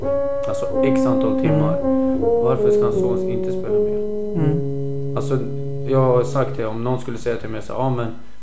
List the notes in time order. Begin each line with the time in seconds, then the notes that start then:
0.02 C#4
0.73 C4
1.46 C#4
1.82 C4
2.21 A#3
2.56 G#3
2.93 F#3
3.66 G#3
4.38 C#3